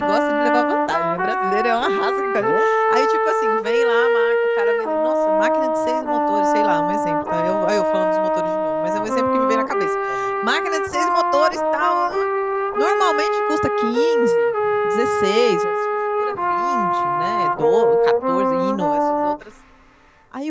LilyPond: \new Staff \with { instrumentName = "trombone" } { \time 4/4 \tempo 4 = 99 d'4. e'8 fis'4 g'4 | a'2 ais'2 | dis'2 d'2 | dis'2. c'4 |
g'2 f'4 dis'8 f'8 | g'4 gis'2 ais'4 | gis'2. f'4~ | f'4 ais4 c'4 d'4 | }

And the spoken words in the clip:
gosta de levar vantagem, né? Brasileiro é uma raça que Ô, Aí, tipo assim, vem lá o cara vendendo, nossa, máquina de seis motores, sei lá, um exemplo, tá? Eu, eu falando dos motores de novo, mas é um exemplo que me vem na cabeça. tá bom. Máquina de seis motores tal, né? normalmente custa 15, 16, as Fujikura 20, né? Uhum, Do, uhum. 14, Ino, essas Sim. outras. Aí